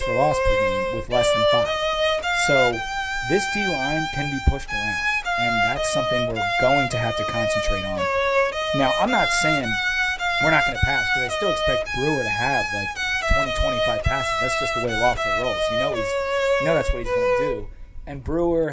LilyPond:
\new Staff \with { instrumentName = "violin" } { \time 4/4 \tempo 4 = 109 c''2 d''4 dis''4 | f''4 g''2.~ | g''8 gis''4 f''4 dis''4 f''8~ | f''8 dis''2 cis''4 dis''8~ |
dis''8 f''4 fis''4 f''4 fis''8~ | fis''8 dis''4 gis''2 fis''8 | e''8 dis''4 e''4. fis''8 e''8 | dis''4 cis''2 b'4 | }